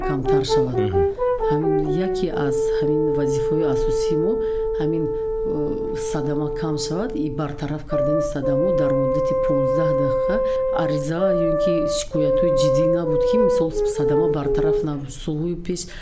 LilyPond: \new Staff \with { instrumentName = "horn" } { \time 4/4 \tempo 4 = 129 fis'8 g'8 a'8 fis'8 g'8 b'8 a'8 g'8 | fis'4 a'2.~ | a'1~ | a'1~ |
a'4 d''4 c''2~ | c''1 | d''2 c''2 | b'4. gis'8 a'4 gis'4 | }